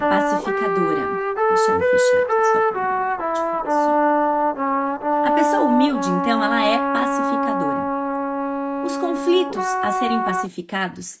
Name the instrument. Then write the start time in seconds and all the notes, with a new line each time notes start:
trombone
0.00 D4
0.45 G4
1.36 A4
1.80 B4
2.28 A4
2.74 F#4
3.19 E4
3.65 D4
4.55 C#4
5.00 D4
5.91 C#4
9.56 F#4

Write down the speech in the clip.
pacificadora. Deixa eu fechar aqui, só como eu normalmente faço. A pessoa humilde, então, ela é pacificadora. Os conflitos a serem pacificados,